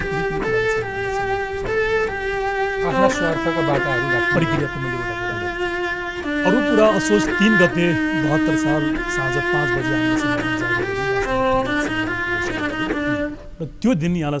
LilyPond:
\new Staff \with { instrumentName = "cello" } { \time 4/4 \tempo 4 = 144 g'4 a'4 g'2 | a'4 g'2 c'8 d'8 | e'4 f'4. e'8 f'4~ | f'2. d'4~ |
d'8 dis'4 f'4 dis'4.~ | dis'4. f'2 dis'8~ | dis'8 d'8 dis'8 f'8 g'4 c'4 | d'8 dis'8 f'4 dis'16 d'16 dis'8 d'4 | }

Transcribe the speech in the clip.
कुनै पनि कुरालाई संविधानमा सम्बोध सम्बोधन गर्नु भएन। आफ्ना स्वार्थका बाटाहरू राखि प्रक्रियाको मैले एउटा कुरा गरेँ। अर्को कुरा असोज तिन गते बहत्तर साल साँझ पाँच बजी हामीले संविधान जारी गऱ्यौँ। राष्ट्रपतिले संविधानको घोषणा गरे र त्यो दिन यहाँलाई